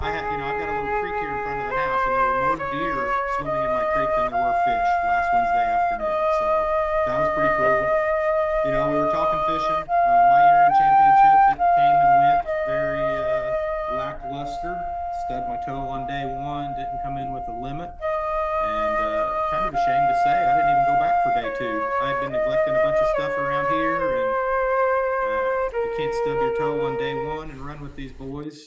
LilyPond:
\new Staff \with { instrumentName = "flute" } { \time 4/4 \tempo 4 = 70 gis'2 c''4 cis''4 | dis''4 f''2 dis''4~ | dis''2.~ dis''8 f''8~ | f''8 g''4 f''4 dis''4.~ |
dis''8 f''2.~ f''8~ | f''4 dis''2 f''4~ | f''4 cis''4 dis''4 cis''4 | c''2 ais'2 | }